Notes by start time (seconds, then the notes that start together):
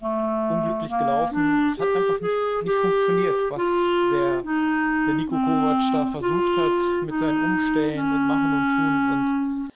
0.00 A3
0.88 A#3
1.31 D4
1.77 G4
2.19 G#4
2.64 G4
3.55 F4
4.43 D#4
5.27 C4
6.20 F4
7.07 D#4
7.93 C#4